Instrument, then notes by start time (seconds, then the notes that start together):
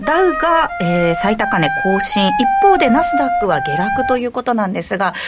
flute
0.01 D#5
0.68 F5
1.39 G5
2.09 G#5
2.43 G5
2.76 F5
3.48 G5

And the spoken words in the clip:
ダウが、えー、最高値更新。一方でナスダックは下落ということなんですが、